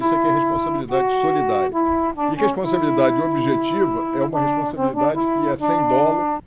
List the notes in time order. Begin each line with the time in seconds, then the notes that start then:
0.00 E4
0.88 F#4
1.70 E4
2.14 D4
2.34 C#4
2.60 E4
4.30 D4
4.74 C4
4.93 D4
5.12 E4
5.57 D4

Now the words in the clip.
Isso aqui é responsabilidade solidária. E responsabilidade objetiva é uma responsabilidade que é sem dolo,